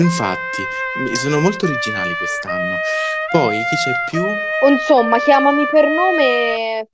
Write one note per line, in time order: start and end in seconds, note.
0.02 1.62 C5
1.62 2.44 D5
2.46 3.28 D#5
3.28 4.10 F5
4.13 4.95 D#5
4.96 5.74 D5
5.74 6.56 D#5